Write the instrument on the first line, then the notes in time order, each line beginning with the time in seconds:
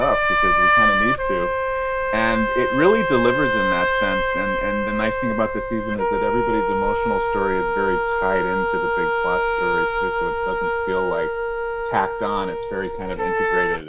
oboe
0.00 D5
1.18 C5
5.98 A#4
13.17 A4